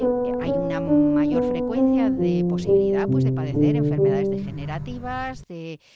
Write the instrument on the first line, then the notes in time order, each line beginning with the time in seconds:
tuba
0.00 B3
0.45 C#4
0.87 D4
1.31 B3
1.75 C4
2.17 F3
2.66 G3
3.07 C3
3.53 D3
3.96 G3